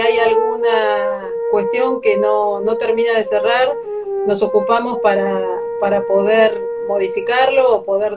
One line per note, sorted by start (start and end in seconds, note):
0.01 0.60 A4
0.60 0.80 A#4
0.80 1.20 C5
1.22 2.01 A#4
2.01 2.42 C5
2.42 3.23 A#4
3.23 3.63 C5
3.64 3.84 A#4
3.84 4.03 G#4
4.03 4.42 G4
4.42 4.82 C5
4.82 8.03 A#4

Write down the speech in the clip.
hay alguna cuestión que no, termina de cerrar, nos ocupamos para, para, poder modificarlo o poder